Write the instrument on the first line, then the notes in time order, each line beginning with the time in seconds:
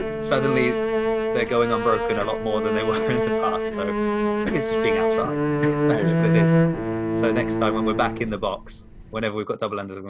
cello
0.00 A3
1.46 A#3
2.23 A3
3.72 G#3
4.49 A3
5.24 D3
6.01 E3
6.73 A2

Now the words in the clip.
suddenly they're going unbroken a lot more than they were in the past. So maybe it's just being outside. That's what it is. So next time when we're back in the box, whenever we've got double unders, I'm